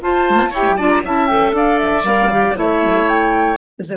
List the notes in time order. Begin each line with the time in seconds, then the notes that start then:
0.00 F4 C5 A5
0.50 E4 G4 C#5 G5
0.76 D4 F4 D5 A5
0.89 A#5
1.03 C#4 E4 E5 A5
1.26 A4 G5
1.52 D4 D5 F5
1.78 E5
2.03 G3 A#4 F5
2.30 G4
2.55 A3 E4 C#5 E5
3.08 G5